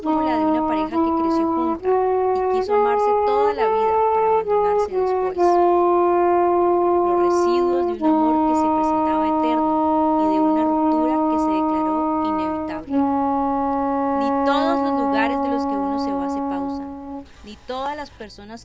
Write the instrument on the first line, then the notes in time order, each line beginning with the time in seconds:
saxophone
0.00 D#4
0.88 E4
1.79 F#4
2.65 G#4
3.55 A4
4.42 G#4
4.88 F#4
5.32 F4
7.95 D#4
12.83 C#4